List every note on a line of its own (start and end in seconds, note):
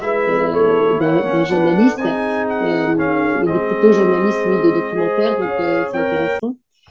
0.00 0.49 G#3
0.00 1.24 E4
0.00 0.52 B4
0.00 0.49 E5
0.52 0.98 A3
0.52 1.01 A4
0.52 1.00 C#5
0.98 1.48 A#3
0.98 1.49 C#5
0.98 1.97 F#5
1.24 1.48 C#4
1.49 1.95 B3
1.49 1.98 D4
1.49 1.73 B4
1.74 1.99 A4
1.95 2.94 C4
1.95 2.97 D#4
1.95 4.94 G#4
1.95 2.46 G#5
2.48 2.98 F#5
2.97 3.46 C#4
2.97 3.48 C#4
2.97 3.45 F5
3.45 5.44 G#3
3.45 4.94 C4
3.45 5.40 D#5
4.95 5.93 G#4
4.95 5.44 C5
5.40 5.92 C#4
5.40 6.39 C#5
5.40 5.89 F5
5.92 6.15 C4
5.92 6.39 A#4
5.92 6.39 G5
6.15 6.39 A#3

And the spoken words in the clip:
euh, d'un journaliste. il est plutôt journaliste, lui, de documentaire, donc c'est intéressant.